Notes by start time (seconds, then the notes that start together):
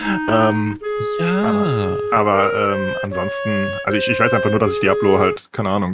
0.00 D#4
0.80 G#4
2.30 A#4
2.67 C5
3.10 C#5
3.86 C5
4.60 G#4